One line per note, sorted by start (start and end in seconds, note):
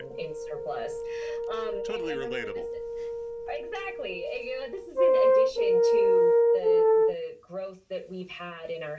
0.00 4.95 A#4
4.95 5.50 C5
5.55 6.62 A#4
6.62 7.14 A4